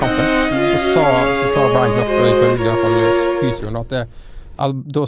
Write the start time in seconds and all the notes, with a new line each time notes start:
0.00 C4 D#4 D#5 F#5
0.49 C#4 F5
0.56 F4
0.80 F#4
1.01 G#4 C#5
1.53 G#3 D#5
2.06 F#4 C5
2.57 A#3 F4 A#4 C#5